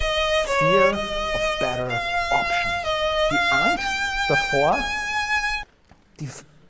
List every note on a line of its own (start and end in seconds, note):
0.00 0.46 D#5
0.46 0.92 C#5
0.92 1.87 D#5
1.89 2.84 F5
2.84 3.30 D#5
3.30 3.76 F5
3.76 4.71 G5
4.72 5.63 G#5